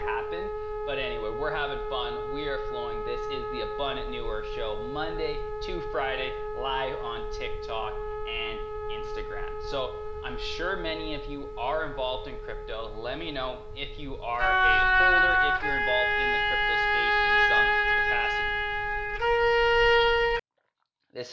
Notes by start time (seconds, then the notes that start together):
0.00 G#4
14.38 F#4
15.61 G#4
19.20 A#4